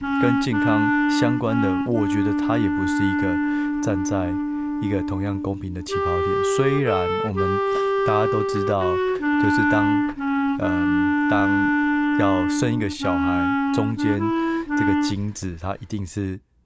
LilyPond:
\new Staff \with { instrumentName = "clarinet" } { \time 4/4 \tempo 4 = 127 cis'4 d'2 cis'4 | d'1~ | d'1~ | d'8 g'2 a'4 g'8~ |
g'2~ g'8 fis'4 d'8~ | d'4. cis'4 d'4.~ | d'2.~ d'8 cis'8~ | cis'4. d'8 e'4 d'4 | }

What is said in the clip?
跟健康相关的，我觉得他也不是一个站在。一个同样公平的起跑点。虽然我们大家都知道，就是当嗯，当要生一个小孩，中间这个精子它一定是